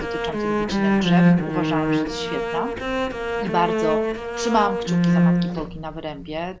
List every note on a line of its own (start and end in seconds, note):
0.00 0.33 A#3
0.33 0.68 G#3
0.71 1.03 G3
1.03 1.38 F3
1.40 2.06 D#3
2.06 2.76 A#3
2.79 3.11 C4
3.11 3.46 A#3
3.47 4.15 A3
4.15 4.85 A#3
4.86 5.56 F3